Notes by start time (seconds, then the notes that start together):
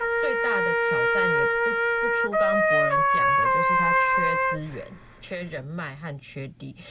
0.00 A#4
2.32 D#5
2.90 C#5
3.45 C5